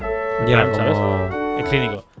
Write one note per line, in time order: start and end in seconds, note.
0.00 1.31 A3
0.00 0.99 A4
0.00 1.29 C#5
0.00 1.30 E5
1.00 1.30 G4
1.29 1.64 D4
1.29 1.62 F#4
1.29 1.94 A4
1.29 1.95 F#5
1.62 1.95 C#4
1.62 1.94 E4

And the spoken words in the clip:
Ya, plan, ¿sabes? como... El clínico.